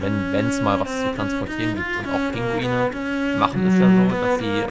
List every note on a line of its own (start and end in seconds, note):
0.00 0.86 C#4
0.86 1.15 C4
1.16 1.45 C#4
1.47 1.76 D#4
1.76 2.04 F4
2.04 2.33 C#4
2.33 2.62 A#3
2.62 2.91 B3
2.93 3.51 C#4
3.55 4.10 F#3
4.10 4.39 B3
4.39 4.68 A#3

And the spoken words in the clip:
wenn es mal was zu transportieren gibt. Und auch Pinguine machen es ja so, dass sie